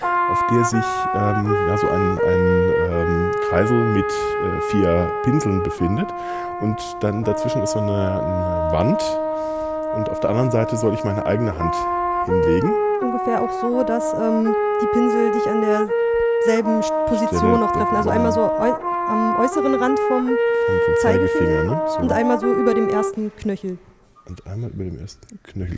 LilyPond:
\new Staff \with { instrumentName = "trombone" } { \time 4/4 \tempo 4 = 83 f'4 fis'4 gis'4 ais'4 | gis'1 | f'2 dis'2~ | dis'1 |
f'4 ais'8 gis'8 fis'4 dis'4 | gis'2 ais'4 dis'4 | f'4 dis'4 f'4 g'8 gis'8 | ais'2 dis'8 d'8 g'4 | }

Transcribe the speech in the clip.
auf der sich ähm, ja, so ein, ein ähm, Kreisel mit äh, vier Pinseln befindet. Und dann dazwischen ist so eine, eine Wand. Und auf der anderen Seite soll ich meine eigene Hand hinlegen. Ungefähr auch so, dass ähm, die Pinsel dich an derselben Position noch treffen. Also einmal so am äußeren Rand vom, vom, vom Zeigefinger, Zeigefinger ne? so. und einmal so über dem ersten Knöchel. Und einmal über dem ersten Knöchel.